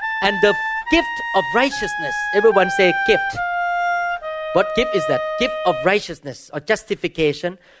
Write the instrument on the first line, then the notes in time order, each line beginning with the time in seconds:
clarinet
0.00 A5
0.84 A#5
1.70 G#5
2.50 G5
3.34 F5
4.20 D#5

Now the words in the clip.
and the gift of righteousness. Everyone say gift. What gift is that? Gift of righteousness or justification